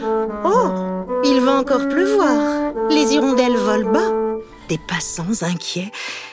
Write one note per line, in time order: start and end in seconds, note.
0.00 0.27 A3
0.27 0.52 G#3
0.52 1.06 F#3
1.06 1.61 B3
1.64 2.18 C#4
2.18 2.73 D4
2.73 3.27 A3
3.27 3.82 B3
3.83 4.38 A3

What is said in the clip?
Oh, il va encore pleuvoir. Les hirondelles volent bas. Des passants inquiets.